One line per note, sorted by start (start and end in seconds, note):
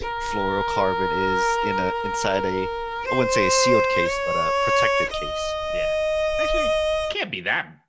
0.02 3.05 A#4
3.05 4.06 C5
4.06 5.08 C#5
5.10 7.14 D#5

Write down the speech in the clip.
fluorocarbon is in a inside a I wouldn't say a sealed case, but a protected case. Yeah, actually, can't be that